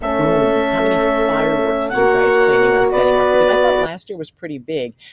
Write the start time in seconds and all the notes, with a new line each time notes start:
0.01 A3 C#4 A4 E5
1.89 A#3 F#4 C#5 F#5
2.91 B3 B4 D5